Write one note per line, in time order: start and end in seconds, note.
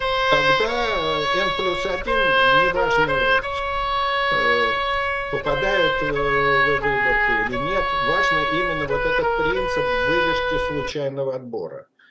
0.00 0.68 C5
0.68 2.04 C#5
2.05 2.74 C5
2.75 3.07 A#4
3.07 3.41 C5
3.42 5.44 C#5
5.44 6.12 C5
6.14 6.81 C#5
6.81 7.49 G#4
7.52 8.88 C#5
8.89 9.21 B4
9.21 9.54 A#4
9.54 10.90 B4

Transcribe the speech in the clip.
Тогда n плюс 1, неважно, попадает в выборку или нет, важно именно вот этот принцип выдержки случайного отбора.